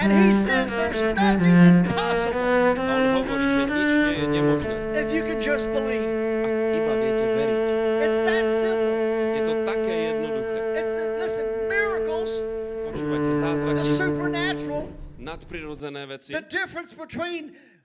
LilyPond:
\new Staff \with { instrumentName = "cello" } { \time 4/4 \tempo 4 = 130 g4 c'8 ais8 a8 g8 f4 | ais4 b4 c'4 cis'4 | d'4 d4 a2~ | a1~ |
a1~ | a1~ | a1 | d1 | }